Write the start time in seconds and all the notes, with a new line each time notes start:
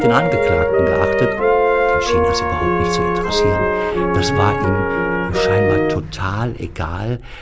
0.00 A#3 A#4 C#5 F5
0.34 G#3
0.69 G3 D#5
1.37 A3 F4 C5 F5
2.06 A#3 A#4 C#5
2.57 F3 G#4
3.23 G#3 D#4 C5
3.57 F#3
3.93 F3 C#4 C#5
4.27 C#3
4.62 F#3 A#4
4.95 F3
5.30 F#3 A#3 F#4 D#5
5.63 D#3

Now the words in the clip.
den Angeklagten geachtet. Den schien das überhaupt nicht zu interessieren. Das war ihm scheinbar total egal.